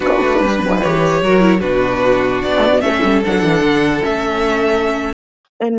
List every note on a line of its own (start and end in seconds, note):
0.00 0.18 B3
0.00 0.78 D4
0.00 0.40 F#4
0.00 0.80 B4
0.21 0.40 A3
0.40 0.60 G3
0.40 1.21 B4
0.61 0.81 F#3
0.81 1.21 E3
0.81 1.23 G4
0.81 1.60 C#5
1.21 1.61 F#3
1.21 1.40 F#4
1.21 1.60 A#4
1.40 1.60 E4
1.60 2.43 B2
1.60 2.81 D4
1.60 2.80 F#4
1.60 2.41 B4
2.42 2.80 B3
2.42 2.80 D5
2.80 3.01 A3
2.80 3.22 C#4
2.80 5.12 A4
2.80 3.21 E5
3.03 3.23 G3
3.24 3.43 F#3
3.24 4.02 D4
3.24 4.04 F#5
3.43 3.61 E3
3.61 4.01 D3
4.02 5.13 A3
4.02 5.13 C#4
4.02 5.13 E5